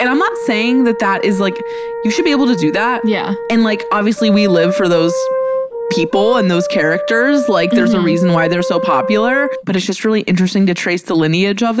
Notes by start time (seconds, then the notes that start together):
0.00 A#4
4.16 D5
4.89 C5
5.71 A#4
6.10 C5
6.52 D5
8.04 C5